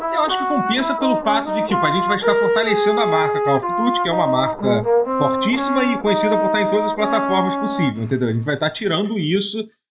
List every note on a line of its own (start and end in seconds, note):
0.00 0.24 E4
0.29 0.77 F#4
0.78 1.00 E4
1.00 1.23 D#4
1.23 1.45 C#4
1.45 1.69 D#4
1.70 2.18 F4
2.22 2.66 A#4
2.66 3.62 G#4
3.62 4.09 F4
4.09 4.57 D#4
4.60 4.83 G#3
4.83 5.04 A#3
5.04 5.52 C4
5.55 6.03 C#4
6.04 6.98 D#4
6.98 7.94 C#4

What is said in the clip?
Eu acho que compensa pelo fato de que tipo, a gente vai estar fortalecendo a marca Call of Duty, que é uma marca fortíssima e conhecida por estar em todas as plataformas possíveis, entendeu? A gente vai estar tirando isso